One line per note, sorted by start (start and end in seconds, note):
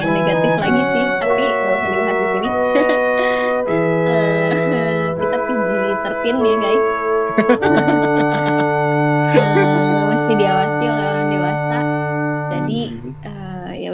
0.00 0.61 E3
0.00 0.32 E4
0.00 0.61 B4
0.00 0.61 G#5
0.32 0.59 D#4
0.59 1.20 C#4
0.59 1.82 C#5
0.59 1.22 F#5
0.65 1.22 F#3
1.22 1.83 A#3
1.22 2.43 E5
1.28 3.65 F#4
1.84 2.45 F#3
1.84 2.45 A#4
2.43 3.67 B3
2.43 6.37 B4
2.43 3.64 D#5
3.65 5.16 E3
3.65 5.15 G#4
3.65 5.18 E5
5.15 6.36 G#3
5.15 7.58 E4
5.15 6.40 B4
6.36 7.58 A3
6.36 12.73 A4
6.36 7.60 C#5
7.58 12.79 D3
7.58 12.73 D4
7.58 12.75 F#5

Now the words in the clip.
yang negatif lagi sih, tapi nggak usah dibahas di sini. Eee, kita PG-13 ya guys. Eee, masih diawasi oleh orang dewasa. Jadi, Mhm. eee, ya